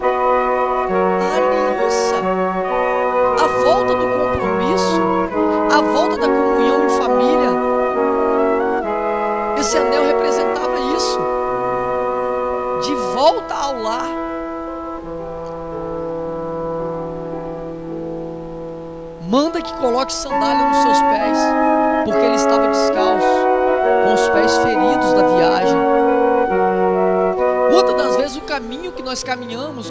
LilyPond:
<<
  \new Staff \with { instrumentName = "flute" } { \time 4/4 \tempo 4 = 68 dis''4 cis''2 dis''4~ | dis''4 cis''4 b'4 cis''4 | dis''4. e''16 fis''16 e''2 | dis''2. gis''4~ |
gis''1~ | gis''2. a''4 | gis''4 e''4 fis''2~ | fis''2~ fis''8 e''8 dis''4 | }
  \new Staff \with { instrumentName = "saxophone" } { \time 4/4 b'4 ais'8 b'8 cis''4. b'16 ais'16 | b'4 ais'4 gis'4 fis'4~ | fis'2 b'4 cis''4 | b'1~ |
b'1~ | b'2. cis''4 | dis''4 cis''4~ cis''16 b'8. cis''4 | b'4 cis''8 b'8 ais'4 b'4 | }
  \new Staff \with { instrumentName = "saxophone" } { \time 4/4 fis'1~ | fis'4. e'8 dis'4 cis'4 | b4 cis'4 gis'4 fis'4~ | fis'2. e'4~ |
e'1~ | e'1 | dis'4 gis'4 fis'4. e'8 | dis'4 cis'4 fis'2 | }
  \new Staff \with { instrumentName = "bassoon" } { \time 4/4 b4 fis8 gis8 ais8 fis8 b4 | b,4 fis4 gis4 ais4 | b4 ais4 gis4 ais4 | b2. e'4~ |
e'4 e2.~ | e2 e'4 cis'4 | c'4 cis'4 dis'4 ais4 | b4 ais4 fis4 b4 | }
>>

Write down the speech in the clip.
a aliança, a volta do compromisso, a volta da comunhão em família. Esse anel representava isso. De volta ao lar. Manda que coloque sandália nos seus pés, porque ele estava descalço, com os pés feridos da viagem. Quantas das vezes o caminho que nós caminhamos,